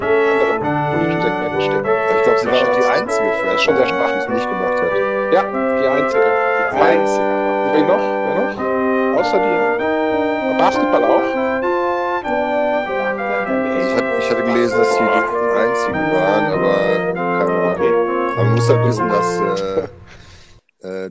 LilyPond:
<<
  \new Staff \with { instrumentName = "trumpet" } { \time 4/4 \tempo 4 = 98 e''4 fis''2 e''4 | d''4 e''4 fis''4 d''4~ | d''4 e''4 f''4 g''4~ | g''2 dis''4 f''4 |
g''2. a''4 | g''4. f''8 e''2 | f''4 d''4 g''4 dis''4 | f''8 dis''8 cis''2 c''4 | }
  \new Staff \with { instrumentName = "horn" } { \time 4/4 a'2~ a'8 b'8 cis''4 | b'4 a'8 b'8 cis''4 b'4~ | b'4 c''2 b'4~ | b'2 g'4 ais'4~ |
ais'4 c''2. | d''4 c''8 b'8 c''2~ | c''4 ais'2. | a'4 f'4 ais'4 a'4 | }
  \new Staff \with { instrumentName = "trombone" } { \time 4/4 cis'4 d'2 a'4 | fis'4 e'4 cis'4 fis'4 | g'2 a'4 d'4~ | d'2 c'4 d'4 |
dis'4. f'8 g'8 e'8 f'4 | d'4 g'2. | f'2 dis'8 d'8 c'8 ais8 | c'4 ais8 c'8 cis'8 dis'8 f'4 | }
  \new Staff \with { instrumentName = "tuba" } { \time 4/4 a4 d8 e8 fis8 g8 a4 | b4 cis'4 ais4 b4 | g4 c'4 a4 g4~ | g2 c'4 ais4 |
dis'8 d'8 c'8 d'8 e'8 c'8 f'4 | b4 g4 c'4 ais4 | a4 ais4 dis4 f4~ | f4 ais4 ais,4 f4 | }
>>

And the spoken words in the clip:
in anderen politischen Segmenten stecken. ich glaube, sie war auch die einzige Franchise, ne? die es nicht gemacht hat. Ja, die einzige. Die zwei, einzige. Wer noch? Wer noch? Außer die. Also, Basketball auch? Ich dachte in der NBA. Also ich, hat, ich hatte gelesen, dass sie die, die einzigen waren, aber äh, keine okay. Ahnung. Aber man muss halt wissen, dass äh, äh,